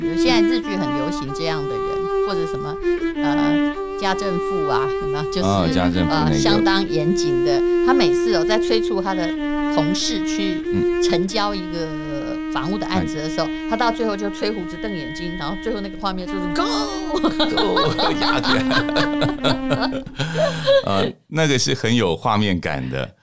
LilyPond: \new Staff \with { instrumentName = "viola" } { \time 4/4 \tempo 4 = 96 e'4 d'4 g'2~ | g'8 f'16 e'16 d'4 g'2~ | g'4 c'8 d'8 e'4 f'4~ | f'2~ f'8 dis'8 d'4 |
dis'4 f'4 dis'2~ | dis'1~ | dis'2 d'4 dis'4~ | dis'4 d'8 c'8 d'4 c'4 | }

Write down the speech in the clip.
啊、就现在日剧很流行这样的人，或者什么呃。家政妇啊，有没有？就是、哦、家政妇、那个、呃，相当严谨的。他每次哦，在催促他的同事去 成交一个房屋的案子的时候，嗯、他到最后就吹胡子瞪眼睛，然后最后那个画面就是 “go！Go” 压起来。啊， 那个是很有画面感的。